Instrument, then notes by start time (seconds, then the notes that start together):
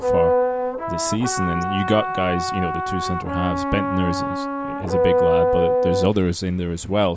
trombone
0.00 B3
0.78 E4
1.23 F#4
3.25 C#4
4.88 B3